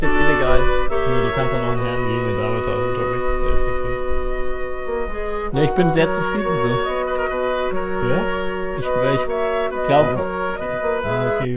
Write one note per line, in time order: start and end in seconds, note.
0.01 0.45 D4
0.01 0.88 F#4
0.01 0.45 A4
0.01 0.88 D5
0.45 0.89 B3
0.45 0.90 B4
0.88 1.77 A#3
0.88 1.32 G4
0.88 1.77 C#5
0.88 1.75 E5
1.33 5.08 F#4
1.75 4.85 B3
1.75 5.95 B4
1.75 5.50 D#5
4.85 5.07 A#3
5.07 5.51 G#3
5.07 5.50 G#4
5.50 5.74 D#3
5.50 11.02 F#4
5.50 5.94 F#5
5.74 5.96 E3
5.94 6.40 F#3
5.94 6.39 A#4
5.94 6.82 C#5
6.39 6.86 A#3
6.39 7.05 C#5
6.82 7.28 B3
6.82 7.70 D#5
7.06 7.17 B4
7.17 7.28 A#4
7.28 7.70 B2
7.28 7.74 B4
7.70 8.80 F#3
7.70 8.81 A#4
7.70 8.83 C#5
8.81 9.25 B3
8.81 9.25 B4
8.81 9.27 D#5
9.25 9.69 A#3
9.25 9.70 C#5
9.25 9.73 E5
9.70 10.14 B3
9.70 10.14 B4
9.70 10.15 D#5
10.14 10.58 F#3
10.14 10.59 A#4
10.14 10.56 C#5
10.56 10.80 B3
10.56 11.45 B4
10.56 11.00 D#5
10.82 11.03 A#3
11.02 11.45 G#3
11.02 11.45 G#4
11.02 11.45 E5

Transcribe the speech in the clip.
jetzt illegal? Nee, du kannst auch noch einen Herrn gegen eine Dame tauschen, Tofi. Ist okay. Ne, ich bin sehr zufrieden so. Ja? Ich, ich glaube. Ah, okay,